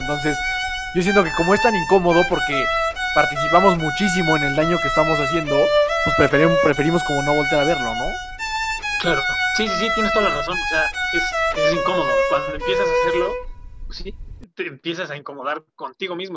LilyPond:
\new Staff \with { instrumentName = "violin" } { \time 4/4 \tempo 4 = 143 fis''2~ fis''8 g''8 a''4~ | a''4 g''8 fis''8 e''4 fis''4 | e''4 fis''2 e''4~ | e''4 d''4 e''4 cis''4 |
fis''1 | a''4 gis''8 fis''4. e''4~ | e''4 gis''4 fis''4 e''8 d''8 | cis''2 b'2 | }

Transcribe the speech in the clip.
Entonces, yo siento que como es tan incómodo porque participamos muchísimo en el daño que estamos haciendo, pues preferim- preferimos como no voltear a verlo, ¿no? Claro. Sí, sí, sí, tienes toda la razón. O sea, es, es incómodo. Cuando empiezas a hacerlo, pues sí, te empiezas a incomodar contigo mismo.